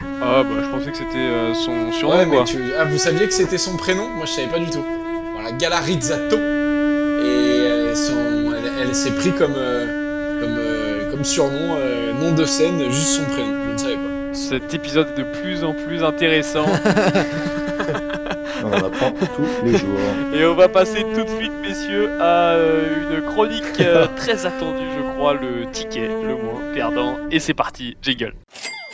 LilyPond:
\new Staff \with { instrumentName = "cello" } { \time 4/4 \tempo 4 = 70 cis'4 e'2 fis'4 | e'2. d'4~ | d'2 cis'4 d'4~ | d'4 cis'2.~ |
cis'4 d'2.~ | d'2~ d'8 b8 cis'4 | a4 d'2. | c'2 a4 d'4 | }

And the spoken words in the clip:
Ah bah je pensais que c'était euh, son surnom Ouais, mais quoi. tu... ah, vous saviez que c'était son prénom? Moi, je savais pas du tout. Voilà, Gala Rizzato. Et euh, son... elle, elle s'est pris comme, euh, comme, euh, comme surnom, nom de scène, juste son prénom. Je ne savais pas. Cet épisode est de plus en plus intéressant On en apprend tous les jours. et on va passer tout de suite messieurs à une chronique très attendue je crois, le ticket le moins perdant et c'est parti, jingle.